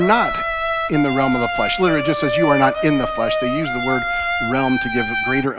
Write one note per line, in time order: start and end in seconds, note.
0.00 0.91 E5
0.92 1.83 F5
1.85 2.74 D5
2.74 3.63 D#5
3.63 4.53 F5
4.53 5.44 G5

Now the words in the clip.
not in the realm of the flesh. Literally, just says you are not in the flesh. They use the word realm to give greater